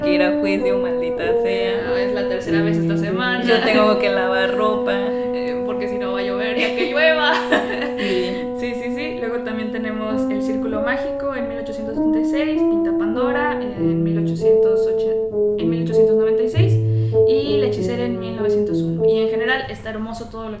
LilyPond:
\new Staff \with { instrumentName = "tuba" } { \time 4/4 \tempo 4 = 98 d'4 b4 ais4 b4 | e4 fis4 b2~ | b1~ | b1~ |
b8 c'4 cis'2 dis'8~ | dis'8 e'4 b4 e4 a8~ | a4 gis8 e8 a4 a,4 | a8 gis8 fis4 gis8 e8 a4 | }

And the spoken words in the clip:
que ir a juicio, maldita sea. es la tercera vez esta semana. Yo tengo que lavar ropa. Eh, porque si no va a llover, ya que llueva. Sí. sí, sí, sí. Luego también tenemos El Círculo Mágico en 1886, Pinta Pandora en, 1880, en 1896 y La hechicera en 1901. Y en general está hermoso todo lo